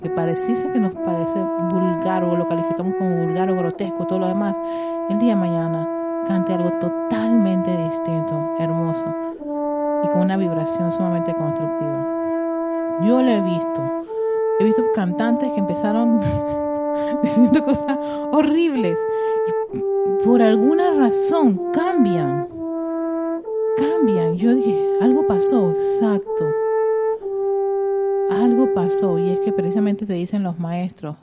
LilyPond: \new Staff \with { instrumentName = "horn" } { \time 4/4 \tempo 4 = 64 fis'4 e'2 fis'4 | e'1~ | e'2 d'4 e'4~ | e'2. a'4 |
d'1 | a'4 g'2 f'4 | e'4 a'4 g'2 | a'4 g'2. | }